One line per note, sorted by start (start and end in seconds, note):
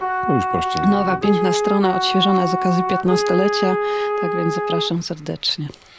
0.00 1.21 F#4
1.21 1.82 G#4
1.82 3.06 F#4
3.07 4.93 G#4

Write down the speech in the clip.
No już prościej. Nowa, piękna strona, odświeżona z okazji 15-lecia. Tak więc zapraszam serdecznie.